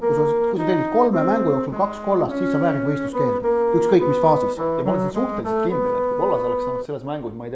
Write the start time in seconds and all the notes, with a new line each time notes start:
0.00 A#3
0.56 D#4
1.11 C4
1.71 G#3
2.27 C#4
3.12 B3
3.42 A#3
3.98 B3
4.57 E3
4.84 F#3
5.13 G#3
5.43 A3
5.69 B3